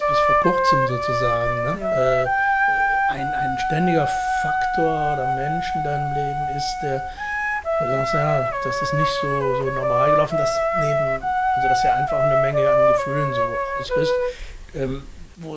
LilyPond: \new Staff \with { instrumentName = "flute" } { \time 4/4 \tempo 4 = 134 d''4 c''4 d''2 | e''4 g''2 fis''4~ | fis''1~ | fis''1 |
gis''4 e''2 cis''4~ | cis''4 b'8 cis''8 d''4 e''4~ | e''4 fis''2 e''4 | d''4 cis''2 b'4 | }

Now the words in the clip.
bis vor kurzem sozusagen ne? Ja. Äh, ein, ein ständiger Faktor oder Mensch in deinem Leben ist, der, wo du sagst, ja, das ist nicht so, so normal gelaufen, das neben, also dass er einfach eine Menge an Gefühlen so auslöst. Ähm, wo,